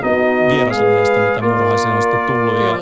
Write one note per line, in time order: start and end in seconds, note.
0.00 0.72 B3
0.00 0.70 D#4
0.00 0.71 F#4
0.00 0.70 D#5
0.70 1.40 G#3
0.70 1.39 G#4
0.70 1.42 B4
0.70 1.40 F5
1.40 2.80 A#3
1.40 2.80 F4
1.40 2.80 A#4
1.40 2.80 D5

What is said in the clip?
vieraslajeista, mitä murhaisia on sitten tullut. Kyllä.